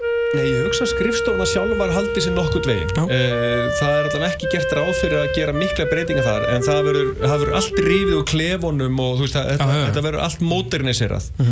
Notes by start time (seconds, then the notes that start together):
0.00 A#4
3.06 C5
3.29 D5
4.40 C5
5.51 D5
5.81 B4
6.06 C5
6.33 D5
6.59 G4
7.17 A4
7.70 G4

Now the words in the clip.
Nei, ég hugsa að skrifstofna sjálfar haldi sér nokkurt veginn. Eh, Það er allan ekki gert ráð fyrir að gera mikla breytinga þar, en það verður, allt rífið úr klefunum og veist, það, þetta, þetta verður allt moderniserað.